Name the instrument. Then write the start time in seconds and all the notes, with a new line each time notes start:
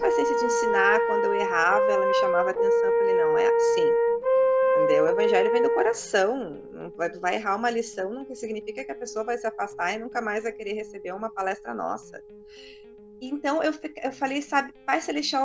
horn
0.00 A#4
1.69 C5
2.55 A#4
4.22 C5
5.07 A#4
5.92 G#4